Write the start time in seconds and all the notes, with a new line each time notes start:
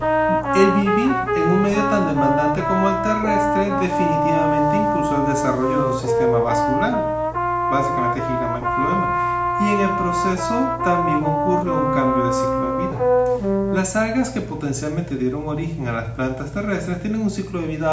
0.00 D#4
0.44 C#4
0.85 G#4
1.08 F#4
1.26 G#4
1.73 C#4
2.14 D4
2.58 E4
3.25 D4
3.66 C#4
3.88 D4
5.59 C4
6.04 A#3
6.49 D4
6.90 D#4
7.33 F4
8.17 E4
8.63 F4
10.37 E4
10.79 F4
11.22 D4
11.64 C4
12.98 B3
13.39 G3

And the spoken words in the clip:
el vivir en un medio tan demandante como el terrestre definitivamente impulsó el desarrollo de un sistema vascular, básicamente gilema y floema, y en el proceso también ocurrió un cambio de ciclo de vida. Las algas que potencialmente dieron origen a las plantas terrestres tienen un ciclo de vida